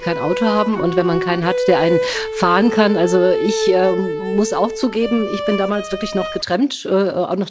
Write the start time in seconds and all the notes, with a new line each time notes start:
0.00 B4
0.74 F#4
1.43 B4
2.12 A4
5.00 D5
5.72 D#5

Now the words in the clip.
kein Auto haben und wenn man keinen hat, der einen fahren kann. Also ich äh, muss auch zugeben, ich bin damals wirklich noch getrennt, äh, auch noch